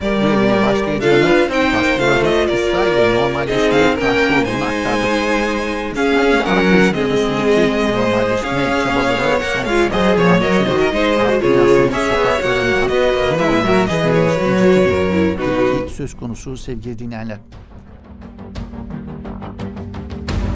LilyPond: <<
  \new Staff \with { instrumentName = "violin" } { \time 4/4 \tempo 4 = 121 d''2 f''4 g''4 | f''8 dis''8 d''2 dis''8 f''8 | g''4 gis''2. | f''4 fis''4 dis''2~ |
dis''4 f''2 fis''8 f''8 | dis''8 cis''8 dis''2 cis''4 | e''4 fis''4 dis''4 e''4 | dis''8 cis''2~ cis''8 b'4 | }
  \new Staff \with { instrumentName = "violin" } { \time 4/4 ais'2 a'8 b'8 c''4~ | c''4 ais'2 gis'4 | ais'4 c''2. | gis'4 ais'4 gis'2 |
c''4 cis''2. | c''8 cis''4 c''16 ais'16 c''4 gis'4 | cis''2 b'4. ais'8 | b'2 ais'4 fis'4 | }
  \new Staff \with { instrumentName = "viola" } { \time 4/4 g'2 f'4 dis'4 | f'2. dis'4 | cis'4 dis'2. | cis'2 c'2 |
gis'2. ais'8 f'8 | gis'4 ais'8 fis'8 dis'8 gis'16 fis'16 f'4 | gis'4 fis'2 e'8 fis'8 | gis'4 fis'4. e'8 dis'4 | }
  \new Staff \with { instrumentName = "cello" } { \time 4/4 g2 d'4 c'8 ais8 | a4 ais2 c'4 | ais4 gis2. | cis'4 fis4 gis2~ |
gis4 cis'4. b8 ais8 gis8 | fis8 f8 fis8 dis8 gis4 cis4 | cis'8 b8 ais4 b8 ais8 gis8 fis8 | e4 fis4 fis,4 b,4 | }
>>